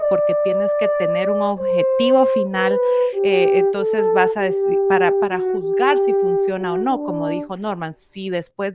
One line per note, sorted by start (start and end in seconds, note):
0.00 1.56 D5
1.56 2.50 C5
2.53 3.12 B4
3.12 3.74 G4
3.74 4.37 A4
4.37 5.30 G4
5.30 5.59 F#4
5.59 6.53 G4
6.57 6.88 F#4
6.88 7.51 D4